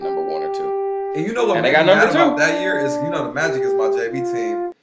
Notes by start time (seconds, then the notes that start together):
0.00 G4
1.37 F4
1.67 D#4
2.04 D4
3.40 G4
4.04 F4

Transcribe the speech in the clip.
number one or two. And you know what? And they got number two. That year is you know the Magic is my JV team,